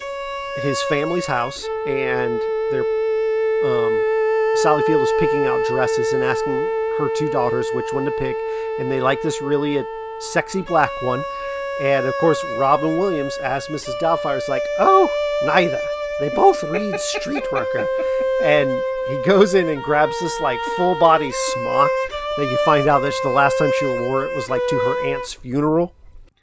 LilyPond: \new Staff \with { instrumentName = "violin" } { \time 4/4 \tempo 4 = 76 cis''2 a'2~ | a'1~ | a'1~ | a'4. cis''2~ cis''8~ |
cis''4. d''2~ d''8~ | d''2 c''2~ | c''4 ais'2 c''4 | d''4 c''2 b'4 | }